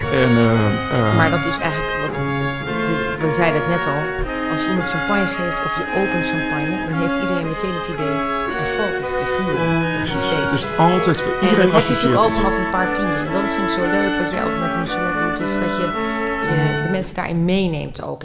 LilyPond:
<<
  \new Staff \with { instrumentName = "oboe" } { \time 4/4 \tempo 4 = 113 fis''2 f''4 dis''4 | f''2 cis''2 | dis''4 f''4 dis''4 gis''4~ | gis''4 f''4 dis''4 e''4 |
fis''4 dis''4 gis''4 fis''4 | e''4 dis''4 e''4 cis''4 | d''4 e''4 fis''4 e''4 | d''4 e''2 fis''4 | }
  \new Staff \with { instrumentName = "oboe" } { \time 4/4 cis''4 dis''4. cis''8 c''4 | cis''4 c''4 ais'2 | gis'1~ | gis'2 c''4 cis''4~ |
cis''4 b'2 ais'4 | b'8 cis''8 b'2 a'4~ | a'8 gis'8 a'2~ a'8 g'8 | fis'4 b'4 a'2 | }
  \new Staff \with { instrumentName = "cello" } { \time 4/4 ais'4 gis'2.~ | gis'4 f'2 fis'4 | dis'4 cis'2 dis'4~ | dis'4 cis'4 gis'2 |
fis'2 e'8 dis'8 cis'4 | gis'4 fis'4 e'2 | d'4 e'4 d'4 cis'4 | d'2 cis'4 a4 | }
  \new Staff \with { instrumentName = "double bass" } { \time 4/4 ais4 c'4 cis'4 gis4 | cis4 a4 ais2 | c'4 cis'2 c'4~ | c'4 cis'4 gis4 cis'4 |
ais4 b4 e4 fis4 | gis8 ais8 b8 a8 gis4 a4 | b4 cis'4 d'4 a4 | b8 a8 g4 a4 d4 | }
>>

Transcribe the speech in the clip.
En, uh, uh, maar dat is eigenlijk, want dus we zeiden het net al, als je iemand champagne geeft of je opent champagne, dan heeft iedereen meteen het idee, er valt iets te vieren. Er is Precies. Het is altijd voor en iedereen dat heb je natuurlijk al vanaf een paar tientjes. En dat is, vind ik zo leuk, wat jij ook met Muselet doet, is dat je, je de mensen daarin meeneemt ook.